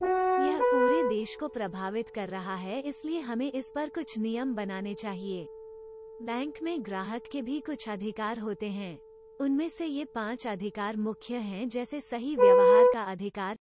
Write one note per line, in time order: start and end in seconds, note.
0.01 0.59 F#4
0.59 1.18 B4
1.18 12.35 A4
12.37 12.94 B4